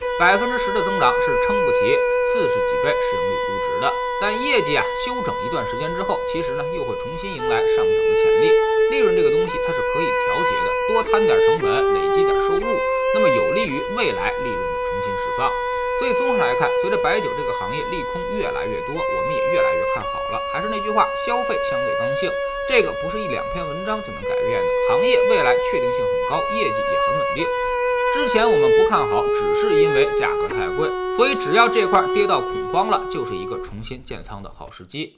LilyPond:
\new Staff \with { instrumentName = "violin" } { \time 4/4 \tempo 4 = 57 b'1~ | b'2. a'4~ | a'4 b'4. a'8 g'4 | c''4 b'2.~ |
b'2 c''4 cis''4~ | cis''2. b'4~ | b'4 cis''4 b'4 a'8 gis'8~ | gis'4 fis'2. | }